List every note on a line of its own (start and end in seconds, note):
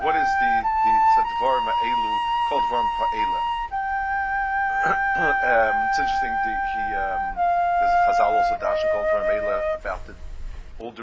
0.00 0.61 G5
0.62 1.24 A5
1.24 3.68 A#5
3.70 7.35 G5
7.35 8.57 F5
8.58 9.80 D#5